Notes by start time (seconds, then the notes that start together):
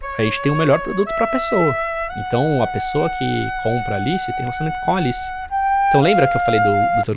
0.01 C#5
1.06 E5
2.09 F#5
5.49 G5
6.00 F5